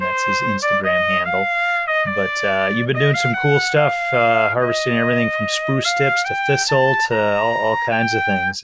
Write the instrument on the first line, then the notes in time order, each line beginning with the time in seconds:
trumpet
0.00 C5
0.61 D5
0.83 D#5
1.25 F5
1.87 D#5
2.06 D5
2.93 D#5
3.13 F5
3.33 F#5
3.75 F5
4.60 D#5
5.83 F5
6.24 G5
6.68 A5
7.10 A#5
7.90 G5